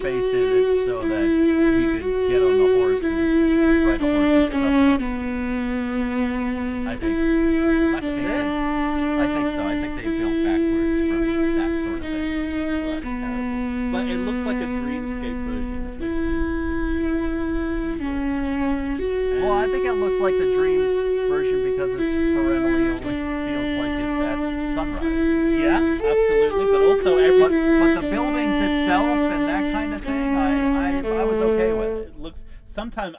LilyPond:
\new Staff \with { instrumentName = "viola" } { \time 4/4 \tempo 4 = 60 fis'4 e'4 fis'4 e'4 | d'8 cis'8 b2 e'4 | d'2 e'2 | dis'4 b2. |
e'2 cis'4 fis'4~ | fis'2 e'4 d'4~ | d'4 e'4 a'8 g'8 fis'8 e'8 | d'2 cis'4 a4 | }